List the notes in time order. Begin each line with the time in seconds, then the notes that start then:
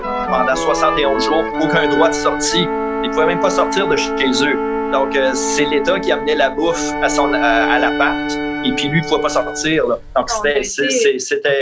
0.00 G#3 B3 B4 E5
0.25 F#3 A4 D5
0.49 E3 E4 G#4 C#5
0.76 D5
1.01 A3 A4 C#5
1.49 D3 D4 F#5
2.49 A3 C#4 E5
6.69 D3 D4 F#5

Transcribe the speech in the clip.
pendant 61 jours, aucun droit de sortie. Ils ne pouvaient même pas sortir de chez eux. Donc, c'est l'État qui amenait la bouffe à son à l'appart et puis lui, il ne pouvait pas sortir. Donc, c'était.